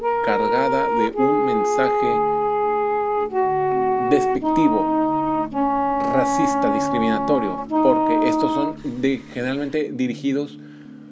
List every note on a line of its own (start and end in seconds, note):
0.00 1.09 A#4
1.13 3.28 G#4
3.28 4.37 F#4
4.38 5.47 D#4
5.47 7.66 C#4
7.66 8.75 D#4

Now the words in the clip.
cargada de un mensaje despectivo, racista, discriminatorio, porque estos son generalmente dirigidos